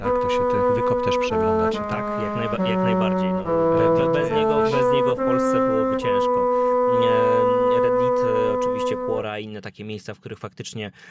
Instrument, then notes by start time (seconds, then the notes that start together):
bassoon
0.02 B3
1.29 A3
1.73 G#3
2.57 F#3
3.44 E3
4.29 A3
4.70 B3
5.17 C4
6.00 B3